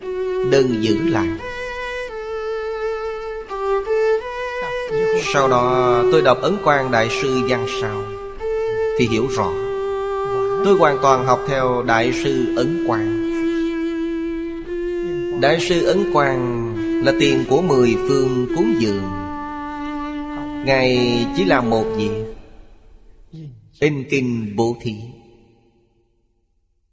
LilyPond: \new Staff \with { instrumentName = "viola" } { \time 4/4 \tempo 4 = 86 fis'4 e'4 b'4 a'4~ | a'4 g'8 a'8 b'4 a'8 g'8 | fis'4 g'2. | a'4 g'2.~ |
g'4 e'2.~ | e'4 f'2. | e'4 fis'4. e'8 d'4~ | d'2 cis'4 a4 | }